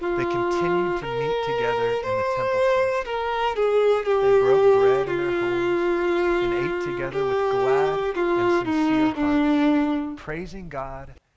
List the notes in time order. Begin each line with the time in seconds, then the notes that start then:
0.00 F4
1.02 A#4
2.03 C5
3.05 A#4
3.55 G#4
4.05 G4
5.07 F4
7.12 G4
8.14 F4
8.65 D#4
9.15 D4